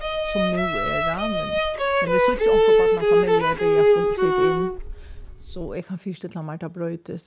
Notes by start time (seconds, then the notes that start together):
0.00 D#5
0.56 E5
1.17 D#5
1.78 C#5
2.06 B4
2.39 A4
3.00 G#4
3.27 A4
3.40 B4
3.58 G#4
4.16 F#4